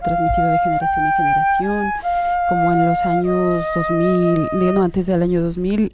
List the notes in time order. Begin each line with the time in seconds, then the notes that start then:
0.00 F5
0.80 G5
1.61 G#5
2.02 F5
3.23 D#5